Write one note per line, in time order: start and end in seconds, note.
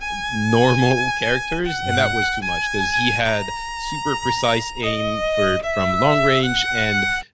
0.00 1.60 G#5
1.65 2.41 F#5
2.41 3.21 G#5
3.25 4.82 A#5
4.82 5.62 D#5
5.63 6.43 E5
6.43 7.23 F#5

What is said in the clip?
normal characters and that Mhm. was too much because he had super precise aim for from long range and